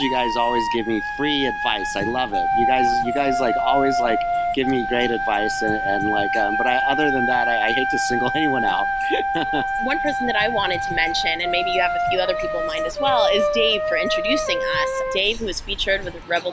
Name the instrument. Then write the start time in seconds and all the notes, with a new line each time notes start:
flute
0.00 A#5
0.77 G#5
2.31 G5
3.04 F5
4.61 G5
11.42 F5
12.15 D#5
12.95 D5
13.70 D#5
14.45 C5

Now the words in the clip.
you guys always give me free advice. I love it. You guys, you guys like always like give me great advice, and, and like, um, but I, other than that, I, I hate to single anyone out. One person that I wanted to mention, and maybe you have a few other people in mind as well, is Dave for introducing us. Dave, who was featured with Rebel